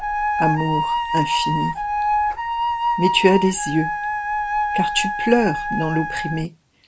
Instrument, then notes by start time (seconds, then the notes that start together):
flute
0.00 G#5
0.56 A#5
1.74 G#5
2.36 A#5
3.52 G#5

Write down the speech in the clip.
amour infini. Mais tu as des yeux, car tu pleures dans l'opprimé,